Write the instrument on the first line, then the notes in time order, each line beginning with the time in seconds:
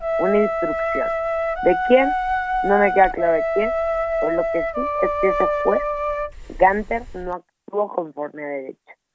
flute
0.00 E5
1.55 F#5
3.16 E5
4.73 D5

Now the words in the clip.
una instrucción. ¿De quién? No me queda claro de quién, pero lo que sí es que ese juez, Ganter, no actuó conforme a derecho,